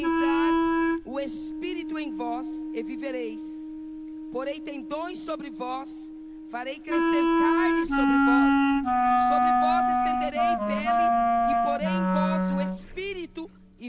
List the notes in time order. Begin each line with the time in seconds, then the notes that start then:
0.00 E4
0.97 D#4
6.88 E4
7.87 C#4
8.83 B3
10.34 A#3
10.57 G#3
10.84 A#3
11.80 F#3